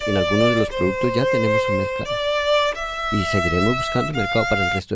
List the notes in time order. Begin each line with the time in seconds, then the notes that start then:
0.00 D5
0.70 C5
2.05 D5
2.75 E5
4.14 F5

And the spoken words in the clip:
en algunos de los productos ya tenemos un mercado y seguiremos buscando mercado para el resto